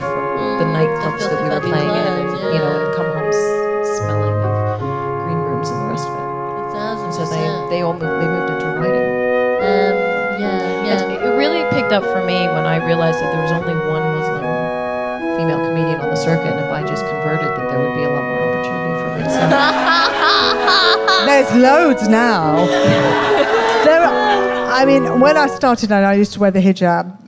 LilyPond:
<<
  \new Staff \with { instrumentName = "trumpet" } { \time 4/4 \tempo 4 = 75 cis''2. dis''4~ | dis''2 cis''2~ | cis''2 fis''4 dis''4 | f''4 fis''4 f''4 fis''4 |
gis''4 fis''4 gis''2 | fis''4 e''4 dis''2 | gis''2 fis''2 | e''2 d''4 cis''4 | }
  \new Staff \with { instrumentName = "horn" } { \time 4/4 gis'4 ais'8 c''8 cis''2~ | cis''4 c''4 gis'2~ | gis'2 fis'2 | gis'4 ais'4 b'4 cis''4 |
b'4 ais'4 dis''4 b'4 | cis''4 ais'4 b'2 | dis''4 gis'4 cis''4 b'8 a'8 | gis'4. ais'8 b'4. ais'8 | }
  \new Staff \with { instrumentName = "trombone" } { \time 4/4 f'4. fis'8 gis'4 ais'4 | gis'4. fis'8 f'2~ | f'2 cis'4 b4~ | b4 cis'4 gis'4 fis'4~ |
fis'8 f'8 fis'2 e'4 | cis'4 fis'2. | dis'4 e'2 dis'4 | e'2 fis'4 g'8 fis'8 | }
  \new Staff \with { instrumentName = "tuba" } { \time 4/4 cis'8 c'8 ais4 f4 fis4 | gis4 gis,4 cis2~ | cis2 ais4 b4 | gis4 fis4 gis4 ais4 |
b8 cis'8 fis4 b4 e'4 | ais4 fis4 b2 | c'4 cis'8 b8 a4 b8 cis'8 | d'4 cis'4 b4 e8 fis8 | }
>>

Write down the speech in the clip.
from the Mhm, nightclubs the that we were playing in, clubs, and you know, and come home s- smelling of green rooms and the rest of it. A thousand And so they, they all moved they moved into writing. Um, yeah, yeah. It, it really picked up for me when I realized that there was only one Muslim female comedian on the circuit, and if I just converted, that there would be a lot more opportunity for me. So There's loads now. there are, I mean, when I started, out, I used to wear the hijab,